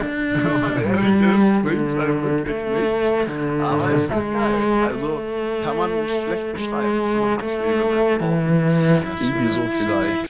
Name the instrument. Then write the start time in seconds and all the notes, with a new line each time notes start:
cello
0.00 D4
0.83 G3
1.64 D3
2.48 A3
3.27 D3
4.13 G#3
4.90 A3
6.57 G#3
7.40 A3
8.20 E3
9.03 E4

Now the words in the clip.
Wenn man ehrlich ist, bringt es einem wirklich nichts. Aber ist halt geil. Also kann man schlecht beschreiben. Ist so eine Hassliebe, ne? Rauchen. Ja, Irgendwie so schöne vielleicht.